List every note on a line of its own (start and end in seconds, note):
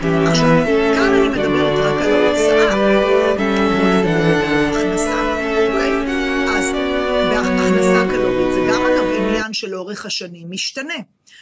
0.00 0.65 E3
0.00 0.33 C#4
0.00 0.34 G4
0.00 1.37 E5
0.33 0.66 B3
0.33 0.65 B4
0.65 1.32 A3
0.65 1.33 C#4
0.65 0.99 A4
0.99 1.32 G4
1.34 2.01 D3
1.34 2.69 D4
1.34 2.02 F#4
1.34 3.37 D5
2.02 2.35 B3
2.02 2.36 G#4
2.35 2.68 A3
2.35 2.69 A4
2.68 3.02 G3
2.68 3.37 G4
2.68 3.37 B4
3.02 3.35 A3
3.37 3.71 G3
3.37 4.03 C#4
3.37 5.05 A4
3.37 4.05 E5
3.71 4.05 F#3
4.03 4.38 E3
4.03 5.38 D4
4.03 4.73 F#5
4.38 4.72 D3
4.73 6.07 A3
4.73 6.06 E5
5.05 5.39 B4
5.38 7.06 C#4
5.38 5.71 A4
5.71 6.05 G4
6.06 6.75 A#3
6.06 9.43 F#4
6.06 6.73 F#5
6.73 7.41 B3
6.73 7.40 D5
7.06 7.73 B3
7.41 8.08 F#3
7.41 8.07 C#5
7.73 8.07 A#3
8.07 8.75 B2
8.07 9.43 D#4
8.07 9.42 B4
8.77 9.09 B3
9.09 9.43 A3